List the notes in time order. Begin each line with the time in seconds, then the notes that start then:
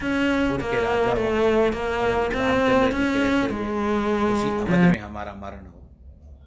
0.01 C#4
0.60 A#3
1.16 A3
1.72 A#3
2.33 C4
2.91 C#4
3.49 G#3
4.68 F3